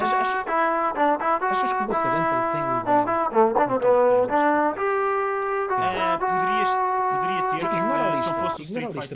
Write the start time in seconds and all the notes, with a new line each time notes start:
0.00 F#4
0.47 E4
0.95 D4
1.20 E4
1.41 F#4
1.91 E4
2.85 D4
3.06 E4
3.31 A3
3.57 D4
3.68 C4
3.80 B3
4.28 D4
4.76 G4
5.69 F#4
5.97 E4
6.20 F#4
7.61 E4